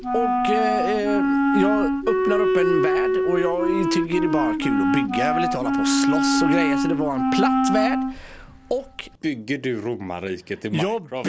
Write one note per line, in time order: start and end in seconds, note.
0.00 1.01 B3
1.01 2.02 C#4
2.02 3.55 F#4
3.55 4.05 E4
4.08 4.57 D#4
4.57 5.06 C#4
5.06 5.57 B3
5.59 7.11 C#4
7.11 8.13 C4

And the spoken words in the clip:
Och eh, jag öppnar upp en värld och jag tycker det är bara kul att bygga. Jag vill inte hålla på och slåss och grejer. Så det var en platt värld. Och bygger du romarriket i Minecraft?